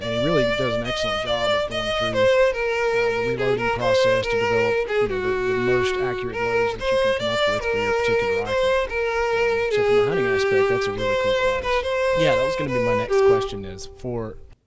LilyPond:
\new Staff \with { instrumentName = "violin" } { \time 4/4 \tempo 4 = 142 d''2 dis''4 d''4 | dis''4 c''4 ais'2 | gis'8 ais'8 c''4 ais'4. gis'8 | fis'2. ais'4 |
c''4 d''4 ais'2 | c''4 ais'2 gis'4 | g'2 c''4. b'8 | c''2 b'4 g'4 | }